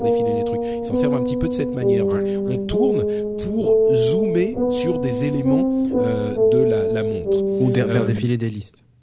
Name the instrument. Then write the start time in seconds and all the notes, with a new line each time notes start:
tuba
0.00 A#3
0.90 B3
1.80 G3
2.69 G#3
3.62 A3
4.55 B3
5.45 C4
5.93 B3
6.35 A3
7.24 G3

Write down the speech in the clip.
défiler les trucs. Ils s'en servent un petit peu de cette manière. Donc, on tourne pour zoomer sur des éléments de la, la montre. Ou faire défiler des listes